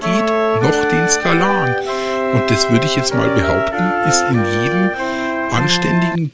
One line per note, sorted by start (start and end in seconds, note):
0.00 0.62 A3
0.00 1.23 A4
0.00 0.60 C#5
0.00 0.60 E5
0.60 1.24 D4
0.60 1.84 D5
0.60 1.21 F#5
1.21 1.86 B3
1.21 3.71 G4
1.21 1.83 G5
1.84 3.09 C4
1.84 3.10 C5
1.84 3.08 E5
3.09 3.71 C#4
3.09 3.71 A#4
3.09 3.41 D5
3.41 3.72 E5
3.71 4.02 D4
3.71 4.96 F4
3.71 4.33 A4
3.71 4.34 F5
4.02 4.33 C4
4.33 4.93 A#3
4.33 4.95 D5
4.33 5.57 G5
4.93 5.55 C4
4.93 5.57 E4
4.93 6.15 C5
5.56 6.15 F3
5.56 5.87 F4
5.56 6.15 A5
5.87 6.15 E4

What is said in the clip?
geht, noch den Skalaren. Und das würde ich jetzt mal behaupten, ist in jedem anständigen